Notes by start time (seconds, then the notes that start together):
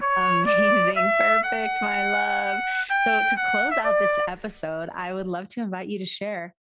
0.00 C#5
0.45 D5
0.95 E5
1.43 F#5
2.89 G5
3.37 F#5
3.71 E5
3.83 D5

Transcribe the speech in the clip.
Amazing. Perfect, my love. So to close out this episode, I would love to invite you to share